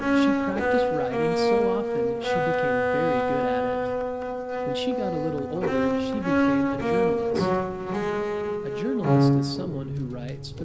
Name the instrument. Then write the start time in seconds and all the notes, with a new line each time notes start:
double bass
0.00 C#4
0.59 B3
1.11 A#3
2.23 B3
5.66 C4
6.23 C#4
6.80 A#3
7.38 F#3
7.92 G#3
9.05 C#3